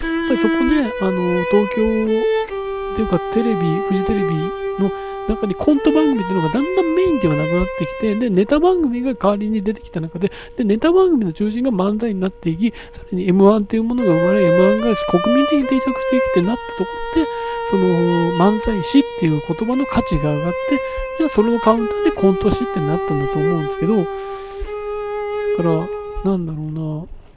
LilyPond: \new Staff \with { instrumentName = "violin" } { \time 4/4 \tempo 4 = 73 e'4 b'4. a'8 g'4~ | g'2. a'8 ais'8 | c''2 ais'2~ | ais'1~ |
ais'4 c''4 d''4 c''4 | ais'1 | c''2 ais'8 gis'8 g'4~ | g'2 gis'2 | }